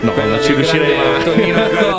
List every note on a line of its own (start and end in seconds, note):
0.00 0.33 C4
0.00 1.92 E4
0.00 0.63 A4
0.00 0.64 E5
0.33 0.65 D4
0.63 1.30 E4
0.63 1.27 G#4
0.63 1.28 B4
1.27 1.92 A3
1.27 1.92 A4
1.27 1.92 C5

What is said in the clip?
No, Quella non ci riuscirei mai. Tonino Accolla.